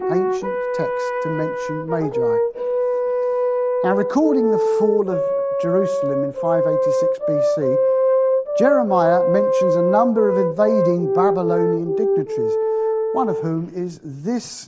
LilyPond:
\new Staff \with { instrumentName = "horn" } { \time 4/4 \tempo 4 = 142 fis'4 b'2.~ | b'8 ais'16 gis'16 ais'4 b'2~ | b'2 a'2 | cis''2. c''4~ |
c''4 d''4 c''2 | d''4 c''2. | b'4 c''4 g'4 a'4 | g'4 a'2. | }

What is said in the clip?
ancient text to mention Magi. Now, recording the fall of Jerusalem in 586 BC, Jeremiah mentions a number of invading Babylonian dignitaries, one of whom is this